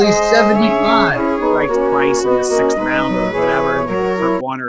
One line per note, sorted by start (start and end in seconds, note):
0.00 0.56 G#3
0.00 1.10 G#4
0.00 0.55 C5
0.00 0.53 D#5
0.53 1.12 C#3
0.53 1.10 C#5
0.53 1.08 E5
1.12 1.39 C#4
1.12 1.38 E4
1.12 1.67 G#4
1.12 2.22 C#5
1.38 1.67 B3
1.38 1.65 D#4
1.67 2.22 A#3
1.67 2.24 C#4
1.67 2.76 F#4
2.22 2.49 B3
2.22 2.51 B3
2.22 3.32 D#5
2.49 2.76 A#3
2.49 2.76 C#4
2.76 3.03 G#3
2.76 3.29 D#4
2.76 3.87 B4
3.09 3.34 F#3
3.29 3.88 E3
3.29 3.85 G#4
3.29 4.41 C#5
3.87 4.41 F#3
3.87 4.16 F#4
3.87 4.41 A#4
4.16 4.41 E4